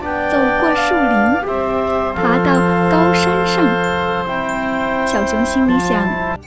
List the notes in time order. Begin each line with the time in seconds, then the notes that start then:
0.00 B3 D4 D5 G5
0.74 F5
1.41 C4 G4 C5 E5
2.13 F3 A4 F5
4.26 C4 E4 G5
5.66 F3 F4 A5
6.02 E4